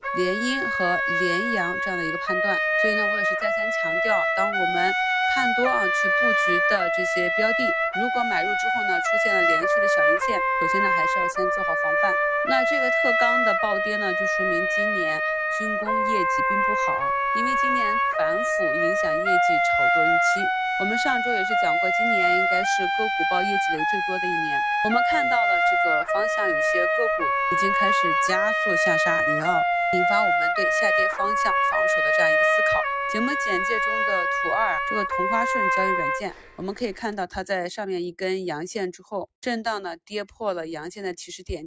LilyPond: \new Staff \with { instrumentName = "trumpet" } { \time 4/4 \tempo 4 = 53 cis''2 dis''4 e''4 | fis''4 d''4 e''4 fis''4 | e''8 d''8 c''4 d''4 e''4 | dis''2 c''4 cis''4 |
dis''4 f''4 fis''4 f''4 | g''4 gis''4 f''4 dis''4 | cis''4 dis''4 f''4 dis''8 cis''8 | dis''4 cis''2 c''4 | }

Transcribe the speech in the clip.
连阴和连阳这样的一个判断。所以呢，我也是再三强调，当我们看多啊去布局的这些标的，如果买入之后呢，出现了连续的小阴线，首先呢还是要先做好防范。那这个特钢的暴跌呢，就说明今年军工业绩并不好，因为今年反腐影响业绩炒作预期。我们上周也是讲过，今年应该是个股报业绩雷最多的一年。我们看到了这个方向，有些个股已经开始加速下杀，也要引发我们对下跌方向防守的这样一个思考。节目简介中的图二，这个同花顺交易软件。我们可以看到，它在上面一根阳线之后，震荡呢跌破了阳线的起始点。